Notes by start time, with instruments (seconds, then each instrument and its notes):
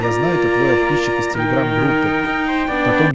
0.00 cello A#3, viola F4, trumpet D5 A#5
1.34 cello D#3, viola D#4, trumpet A#4 G5
2.25 cello D#4
2.47 trumpet C5
2.67 cello B3, viola D4, trumpet D5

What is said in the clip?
я знаю, это твой подписчик из телеграм-группы. Потом